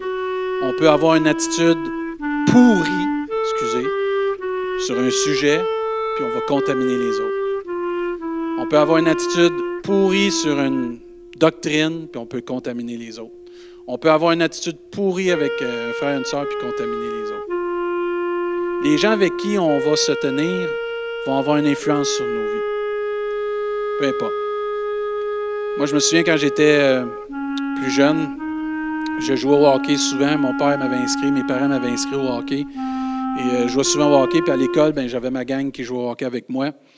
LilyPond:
\new Staff \with { instrumentName = "clarinet" } { \time 4/4 \tempo 4 = 55 fis'4 e'4 d'4 a'8 g'8 | fis'8 g'8 a'4 g'4 f'8 e'8 | f'4 e'4 f'2~ | f'2 ais'4 gis'4 |
f'2 ais'2 | gis'1~ | gis'4 cis'4 dis'4 cis'4~ | cis'2 c'4 f'4 | }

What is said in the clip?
On peut avoir une attitude pourrie, excusez, sur un sujet, puis on va contaminer les autres. On peut avoir une attitude pourrie sur une doctrine, puis on peut contaminer les autres. On peut avoir une attitude pourrie avec euh, un frère et une sœur, puis contaminer les autres. Les gens avec qui on va se tenir vont avoir une influence sur nos vies. Peu importe. Moi, je me souviens quand j'étais euh, plus jeune, je jouais au hockey souvent. Mon père m'avait inscrit, mes parents m'avaient inscrit au hockey. Et euh, je jouais souvent au hockey. Puis à l'école, ben, j'avais ma gang qui jouait au hockey avec moi.